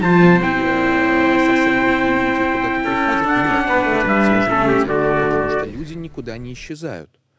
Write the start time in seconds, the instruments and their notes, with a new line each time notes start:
0.00 cello F3, viola F4, trumpet C5 A5
0.42 cello C4, viola E4, trumpet G5
2.84 cello C#4, trumpet A4
3.24 cello D4, viola D4, trumpet F#5
3.47 cello C#4
3.67 cello B3, trumpet B4
3.85 cello A3
4.05 cello G3, trumpet E5
4.47 cello A3, viola C#4, trumpet A4
4.67 trumpet G4
4.85 cello D3, viola A3, trumpet F#4 D5